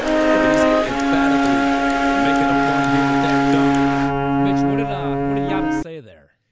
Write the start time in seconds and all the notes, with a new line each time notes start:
0.00 C4 D#4 G#4 D#5
0.82 C#4 F5
2.49 C#3
5.43 D#4